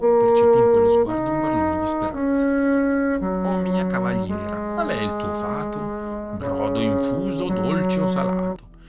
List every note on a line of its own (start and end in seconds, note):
0.00 1.06 A#3
1.06 2.13 D#4
2.13 3.20 C#4
3.20 4.27 F#3
4.27 6.39 G#3
6.39 7.46 C#3
7.48 8.55 F#3